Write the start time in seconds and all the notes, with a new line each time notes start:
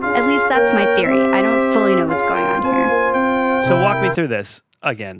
0.00 C#4 F4 G#4 F5
0.52 A#3 A#4 C#5 G5
1.03 C4 C5 E5
1.10 G4
2.07 C#4 F4 G#4 F5
2.34 A#4 G5
2.60 C4 C5 G#5
2.88 A#3
3.13 C4 G5
3.64 C3 E4
3.90 A#4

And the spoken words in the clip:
At least that's my theory. I don't fully know what's going on here. So walk me through this again.